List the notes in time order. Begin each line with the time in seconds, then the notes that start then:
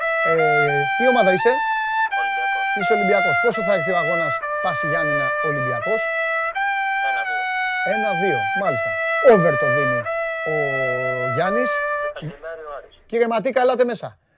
0.00 E5
0.37 F5
0.68 G5
1.38 A5
2.11 G5
2.80 F5
3.53 E5
4.41 D5
5.81 E5
6.55 G5
7.25 F#5
7.91 G5
8.64 E5
9.31 D5
10.05 E5
11.44 D5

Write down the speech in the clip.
Ε, τι ομάδα είσαι; Ολυμπιακός. Είσαι Ολυμπιακός. Πόσο θα έρθει ο αγώνας Πάση Γιάννηνα Ολυμπιακός; Ένα-δύο. 1-2, μάλιστα. Over το δίνει ο Γιάννης. Και θα γελάρει ο Άρης. Κύριε Ματίκα, ελάτε μέσα.